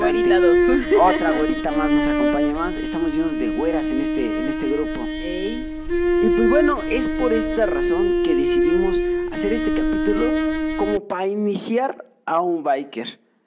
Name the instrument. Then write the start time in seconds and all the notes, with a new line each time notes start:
viola
0.00 F4
0.81 D#4
1.67 D4
2.55 D#4
5.89 F4
6.77 D#4
7.62 F4
9.31 D#4